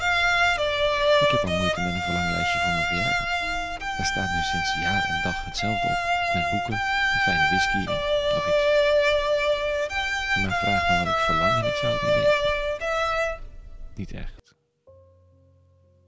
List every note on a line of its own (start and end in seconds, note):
0.00 0.57 F5
0.57 1.45 D5
1.47 1.75 D#5
1.75 3.79 F5
3.79 5.54 G5
5.57 6.70 F5
6.70 7.87 G5
7.87 9.88 D5
9.88 10.47 G5
10.50 11.05 F5
11.05 11.62 E5
11.62 12.78 D5
12.80 13.38 E5